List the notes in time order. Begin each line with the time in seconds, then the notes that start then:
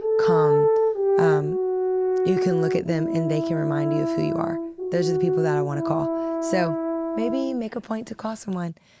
0.00 A4
0.94 G4
1.40 F#4
2.84 E4
4.78 F#4
5.69 E4